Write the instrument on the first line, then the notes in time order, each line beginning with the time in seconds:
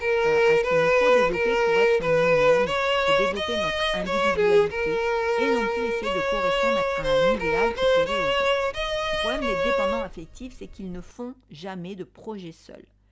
violin
0.00 A#4
0.63 B4
1.33 A#4
2.01 B4
2.66 C#5
3.35 D#5
4.06 C#5
4.36 G#4
4.70 A#4
6.02 C#5
7.03 C5
7.39 A#4
7.76 C5
8.06 C#5
8.73 D#5
9.41 C#5